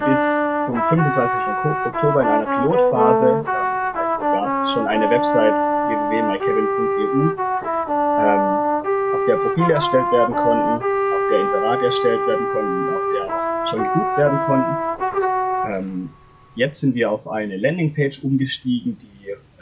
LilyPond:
\new Staff \with { instrumentName = "trombone" } { \time 4/4 \tempo 4 = 122 d'4. e'8 fis'2 | e'8 d'8 cis'8 b8 a4 fis'4 | e'8 d'8 cis'4 d'2~ | d'4 g'2 fis'8 e'8 |
d'2 g'4. f'16 e'16 | f'4 d'4 g'2~ | g'2. e'4 | fis'4 e'4. fis'16 g'16 fis'4 | }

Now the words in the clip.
bis zum 25. Oktober in einer Pilotphase. Ähm, das heißt, es gab schon eine Website www.mycabin.eu, ähm, auf der Profile erstellt werden konnten, auf der Inserate erstellt werden konnten und auf der auch schon gebucht werden konnten. Ähm, jetzt sind wir auf eine Landingpage umgestiegen, die